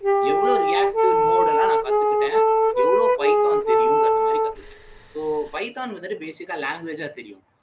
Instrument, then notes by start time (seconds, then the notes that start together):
saxophone
0.00 G4
0.93 A4
1.84 G#4
2.29 A4
2.73 B4
3.17 G#4
3.63 A4